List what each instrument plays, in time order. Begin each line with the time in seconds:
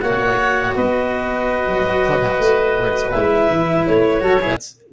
0.00 tuba A#3, cello F#4, oboe C#5, clarinet F#5
0.75 tuba B3, oboe B4, clarinet D#5
1.67 tuba F#3
2.38 tuba A3
3.11 tuba G#3, cello E4, clarinet E5
3.48 tuba E3
3.86 tuba A3, clarinet C#5
4.20 tuba F#3, cello F#4, oboe A4
4.41 cello E4, oboe G#4